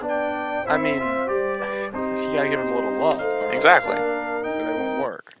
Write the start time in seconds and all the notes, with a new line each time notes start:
0.00 B3 D4 D5
0.07 G5
0.63 C4 E4 C5 E5
0.99 F4
1.27 G3 G4 D5
1.58 B4
1.92 C4 D#4 G4 C5
3.18 A3 C5 F5
3.80 A#3 D4 A#4
4.42 D#4 G5
4.75 C4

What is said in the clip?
I mean, you gotta give them a little love. Or Exactly. They won't work.